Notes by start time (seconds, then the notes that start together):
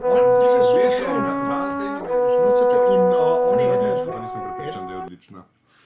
0.00 B3
1.02 C#4
2.05 B3
4.07 F#4